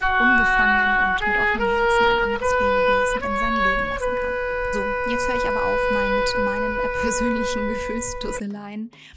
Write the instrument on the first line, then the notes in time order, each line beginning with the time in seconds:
oboe
0.00 F#4
1.20 G#4
1.58 A#4
2.40 B4
3.20 C#5
4.00 B4